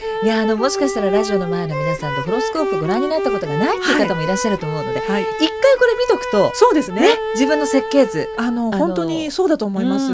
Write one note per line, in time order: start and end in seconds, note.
0.00 0.57 A4
0.57 1.69 G4
1.69 1.98 C5
2.01 2.26 B4
2.26 2.55 A4
2.57 2.85 G4
2.85 3.13 F#4
3.15 3.44 G4
3.45 3.72 A4
3.72 4.01 F#4
4.01 4.59 B4
4.60 5.75 A4
5.76 6.89 B4
6.89 8.62 A4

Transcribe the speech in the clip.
いやあのもしかしたらラジオの前の皆さんとホロスコープご覧になったことがないっていう方もい。らっしゃると思うので、はい、一回これ見とくとそうですね、ね、自分の設計図あの本当にそうだと思います。